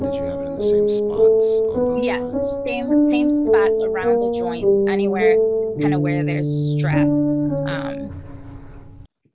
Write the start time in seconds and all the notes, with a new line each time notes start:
0.00 C#4
0.57 G#3
1.15 A3
1.74 B3
2.32 C#4
2.87 D4
3.45 A3
4.02 A#3
4.61 G3
5.18 A3
5.76 D3
6.92 D4
7.48 C#4